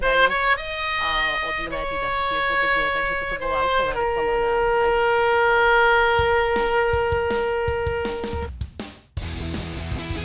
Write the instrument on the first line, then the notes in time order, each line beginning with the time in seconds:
oboe
0.01 C5
0.29 C#5
0.56 D#5
1.70 C#5
3.40 C5
3.94 A#4